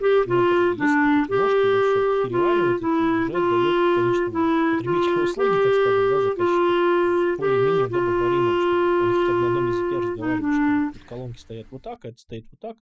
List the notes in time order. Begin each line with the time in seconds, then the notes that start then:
0.00 G4
0.26 F4
0.76 D4
1.28 G4
2.30 F4
2.79 E4
3.31 F4
4.31 E4
4.83 F4
5.36 G4
6.36 F4
7.38 G4
7.90 F4
10.18 D#4
10.39 D4